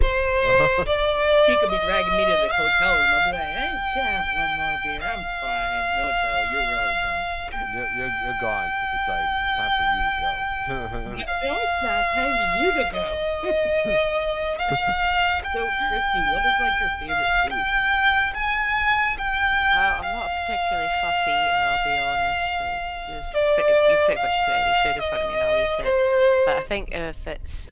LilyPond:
\new Staff \with { instrumentName = "violin" } { \time 4/4 \tempo 4 = 72 c''4 d''4 dis''4 f''4 | g''2 f''2~ | f''4 g''2.~ | g''4. f''2 dis''8~ |
dis''4. f''4 g''4.~ | g''8 f''8 g''4 gis''4 g''4 | f''1 | d''4 f''4 dis''4 c''4 | }